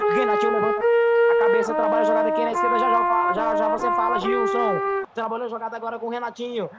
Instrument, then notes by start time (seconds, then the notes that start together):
trombone
0.00 G#4
0.81 A#4
1.67 D#4
2.53 F4
3.36 D#4
3.79 F4
4.23 G4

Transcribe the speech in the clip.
Renatinho levanta a cabeça, trabalha a jogada aqui na esquerda. Já já, fala, já, já você fala, Gilson. Trabalhou a jogada agora com o Renatinho.